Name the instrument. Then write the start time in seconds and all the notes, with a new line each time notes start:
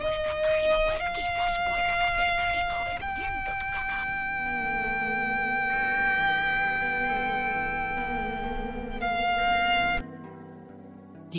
violin
0.00 D#5
0.99 F5
3.00 G5
9.00 F5